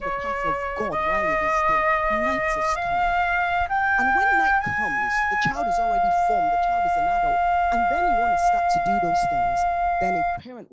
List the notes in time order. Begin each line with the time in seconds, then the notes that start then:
0.00 C#5
0.91 D#5
2.75 F5
3.68 G5
4.60 G#5
5.55 F5